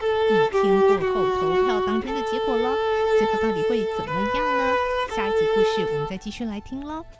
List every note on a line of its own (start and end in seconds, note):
0.00 0.51 A4
0.51 1.00 G4
1.00 2.02 F#4
2.07 4.06 A4
4.06 5.08 B4
5.09 6.11 A4